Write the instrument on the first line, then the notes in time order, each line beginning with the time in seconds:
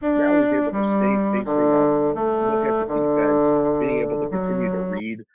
bassoon
0.01 D4
0.72 G3
1.44 D3
2.15 A3
2.87 D3
4.31 F#3